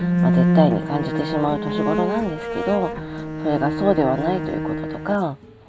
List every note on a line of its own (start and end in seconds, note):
0.00 0.74 F3
0.74 1.47 D#3
1.47 2.22 G#3
2.22 2.96 A#3
2.96 5.15 D#3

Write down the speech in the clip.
まあ、絶対に感じてしまう年頃なんですけどそれがそうではないということとか